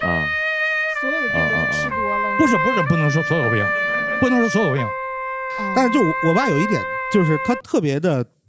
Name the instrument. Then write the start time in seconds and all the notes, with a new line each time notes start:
trumpet
0.00 D#5
0.94 D5
1.90 C5
2.85 D5
4.77 C5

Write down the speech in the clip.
啊，所有的病都是吃多了。不是不是，不能说所有病，不能说所有病。哦但是就我我爸有一点，就是他特别的，